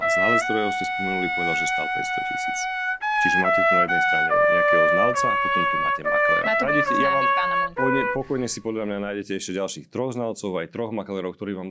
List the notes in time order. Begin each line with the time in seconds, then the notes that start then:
0.00 E5
0.41 F#5
3.00 G#5
3.43 E5
3.88 F#5
4.29 D5
5.14 C#5
6.04 D5
6.43 E5
6.67 D5
6.85 C#5
7.76 B4